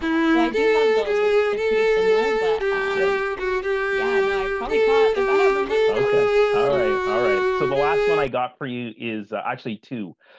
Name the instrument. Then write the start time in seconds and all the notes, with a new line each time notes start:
violin
0.01 E4
0.52 A4
1.05 G#4
1.56 A4
2.59 G4
3.39 F#4
3.63 G4
4.69 A4
5.15 G4
5.69 A4
5.94 G#4
6.72 F#4
7.75 G#4